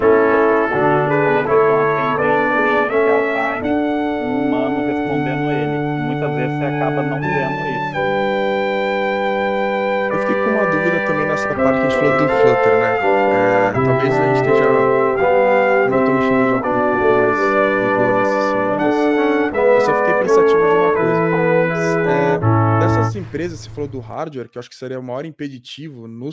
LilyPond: <<
  \new Staff \with { instrumentName = "trumpet" } { \time 4/4 \tempo 4 = 83 a'4. b'8 cis''4 d''4 | e''4 fis''2.~ | fis''2 a''4 g''4~ | g''2 d''2 |
e''4 f''2 e''4~ | e''4 f''4 e''4 d''4~ | d''2 fis''4 e''8 d''8 | cis''4 b'2 a'4 | }
  \new Staff \with { instrumentName = "horn" } { \time 4/4 e'4 fis'8 gis'8 a'4. gis'8 | a'1~ | a'2. b'4~ | b'1 |
c''2 b'4 g'4~ | g'2. fis'4 | b'2 a'4 b'4 | a'2 gis'4 e'4 | }
  \new Staff \with { instrumentName = "trombone" } { \time 4/4 cis'4 d'4 e'4 d'4 | cis'4 d'2.~ | d'1~ | d'2 g'2~ |
g'4 a'4 d'4 e'8 d'8 | c'4 b4 c'4 d'4~ | d'2~ d'8 cis'8 b4 | cis'8 d'8 e'8 b8 e'8 d'8 cis'4 | }
  \new Staff \with { instrumentName = "tuba" } { \time 4/4 a4 d4 a4 b4 | a4 d'2 d4~ | d2 fis4 g4~ | g1 |
c'8 b16 c'16 a4 g4 c4 | a4 g4 c'4 b8 a8 | g2 d'4 gis4 | a4 e2 a,4 | }
>>